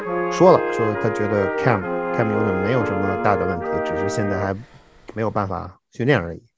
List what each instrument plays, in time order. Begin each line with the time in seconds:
0.00 bassoon F3, saxophone F4, trumpet G#4 C#5
0.45 bassoon D#3, trumpet C5
0.89 bassoon C#3, trumpet A#4
1.35 bassoon D#3, saxophone D#4, trumpet G4
1.57 saxophone C#4
1.80 bassoon F3, saxophone C4, trumpet F4 G#4
2.30 bassoon D#3
2.71 bassoon D3, saxophone A#3
3.15 bassoon A#2
3.60 bassoon D#3, trumpet D#4 G4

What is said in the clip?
说了，说他觉得 Cam Cam Newton 没有什么大的问题，只是现在还 没有办法训练而已。